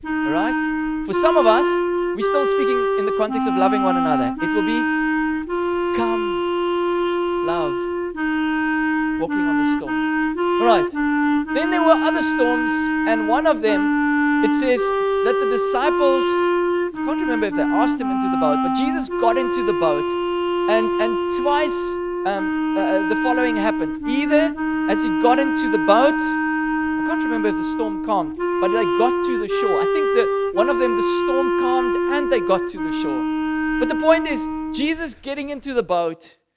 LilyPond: \new Staff \with { instrumentName = "clarinet" } { \time 4/4 \tempo 4 = 55 dis'4 f'4 g'4 c'4 | dis'4 f'2~ f'8 dis'8~ | dis'8 d'8 dis'8 f'8 d'8 dis'4.~ | dis'8 d'4 g'4 f'4 dis'8 |
d'8 c'4 f'2~ f'8~ | f'8 dis'4. d'8 dis'4.~ | dis'2 f'4 g'4 | f'2 dis'2 | }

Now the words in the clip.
all right? For some of us, we're still speaking in the context of loving one another. It will be, come, love, walking on the storm. All right. Then there were other storms, and one of them, it says that the disciples, I can't remember if they asked him into the boat, but Jesus got into the boat, and, and twice um, uh, uh the following happened. Either as he got into the boat, I can't remember if the storm calmed, but they got to the shore. I think that one of them, the storm calmed and they got to the shore. But the point is, Jesus getting into the boat